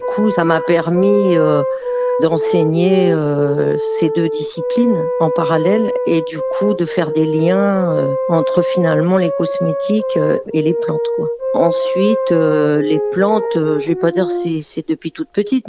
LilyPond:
\new Staff \with { instrumentName = "horn" } { \time 4/4 \tempo 4 = 132 b'2 c''2 | b'4 a'4 g'4 a'4~ | a'2 b'2~ | b'2 c''4 ais'4~ |
ais'4 c''2. | cis''2 c''4 ais'4~ | ais'4 c''2. | gis'4 ais'4 gis'8 fis'8 f'4 | }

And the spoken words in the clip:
coup, ça m'a permis euh, d'enseigner euh, ces deux disciplines en parallèle et du coup de faire des liens entre finalement les cosmétiques et les plantes, quoi. Ensuite, euh, les plantes, euh, je vais pas dire c'est depuis toute petite,